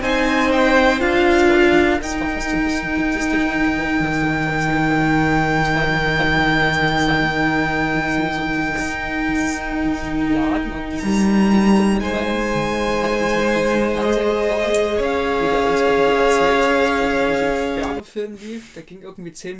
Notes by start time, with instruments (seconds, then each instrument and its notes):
0.00 cello C4, viola D#4, violin C5 G#5
0.51 violin G5
0.99 cello D4, viola F4, violin F5
1.48 violin A#4
2.00 viola D#4, cello D#4, violin G5
4.00 cello D#3
8.78 cello D#4
10.99 cello G3, violin A#5
12.00 cello G#3, violin C5 G#5
13.97 viola G#4, violin D#5
14.96 cello C#4, violin C#5
15.02 violin F5